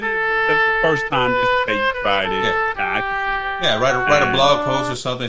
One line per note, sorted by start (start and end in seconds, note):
0.01 1.11 A4
1.12 1.66 B4
1.66 1.94 C5
1.94 2.21 B4
2.23 2.75 A4
2.75 3.85 G4
3.86 4.39 F#4
4.39 4.94 D4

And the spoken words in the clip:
the, the, the first time just to say you tried it. Yeah. Yeah, I can see that. Yeah, write a, write a blog post or something.